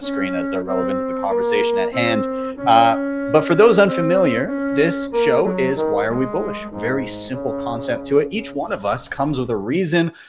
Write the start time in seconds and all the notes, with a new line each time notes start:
0.00 C#4
0.66 C4
1.28 A#3
1.91 C4
2.55 C#4
3.85 C4
4.45 C#4
5.12 A#3
5.44 F#3
5.74 D#3
6.09 G#3
6.71 G#2
7.31 C#3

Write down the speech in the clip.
screen as they're relevant to the conversation at hand. Uh but for those unfamiliar, this show is Why Are We Bullish? Very simple concept to it. Each one of us comes with a reason